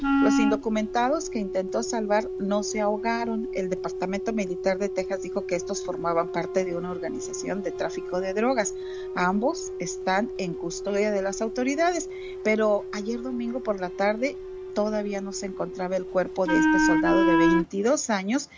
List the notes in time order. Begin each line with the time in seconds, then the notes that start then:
0.00 C#4
0.56 F#4
16.44 D#4
17.03 E4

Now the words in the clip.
Los indocumentados que intentó salvar no se ahogaron. El Departamento Militar de Texas dijo que estos formaban parte de una organización de tráfico de drogas. Ambos están en custodia de las autoridades, pero ayer domingo por la tarde todavía no se encontraba el cuerpo de este soldado de 22 años